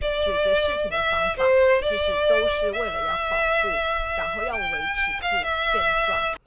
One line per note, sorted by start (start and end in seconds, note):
0.01 0.90 D5
0.90 1.36 E5
1.36 1.81 C5
1.81 2.72 D5
2.72 4.52 E5
4.52 5.20 G5
5.21 5.43 F5
5.43 6.34 E5